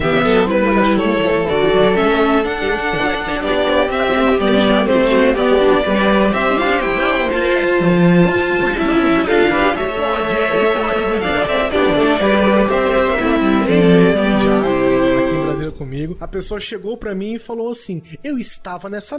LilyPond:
<<
  \new Staff \with { instrumentName = "violin" } { \time 4/4 \tempo 4 = 123 e''4 b'4 cis''4 d''4 | e''4 fis''2 d''4 | e''4 d''4 c''4 d''4~ | d''4 e''8 f''8 g''4 a''4~ |
a''2. f''4 | e''2. f''8 e''8 | d''2 e''2 | d''2 c''2 | }
  \new Staff \with { instrumentName = "violin" } { \time 4/4 g'8 a'8 b'4 a'2~ | a'2. g'4~ | g'2~ g'8 fis'8 g'4 | b'4 c''2.~ |
c''2 e''4 a'8 b'8 | cis''2. d''4 | g'8 a'8 b'4 c''4 e'4 | a'4 g'2. | }
  \new Staff \with { instrumentName = "viola" } { \time 4/4 b4 e'2 fis'4 | cis'4 d'2. | c'4 b4 c'4 b8 d'8 | g'2. f'4~ |
f'2 e'4 f'8 g'8 | a'1 | d'4 g'2 c'4~ | c'4 b4 e'2 | }
  \new Staff \with { instrumentName = "cello" } { \time 4/4 e8 fis8 g4. a8 d8 fis8 | a4 d'2 b4 | c'4 g4 a4 b4 | g4 c'8 d'8 e'4 f'4 |
f4 f'4 cis'4 d'4 | a2. d'8 c'8 | b8 a8 g4 c'4 a8 g8 | f4 g4 c2 | }
>>